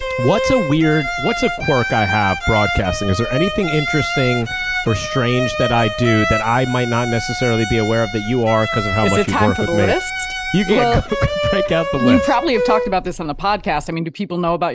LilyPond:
\new Staff \with { instrumentName = "violin" } { \time 4/4 \tempo 4 = 149 c''2 f''2 | g''2 f''4 dis''4~ | dis''4 f''2 fis''4 | dis''2. e''4 |
fis''1~ | fis''4 e''2 fis''4~ | fis''2.~ fis''8 cis''8 | d''4 cis''2 b'4 | }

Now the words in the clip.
What's a weird, what's a quirk I have broadcasting? Is there anything interesting or strange that I do that I might not necessarily be aware of that you are because of how is much you work with me? list You can Well, break out the list. you probably have talked about this on the podcast i mean do people know about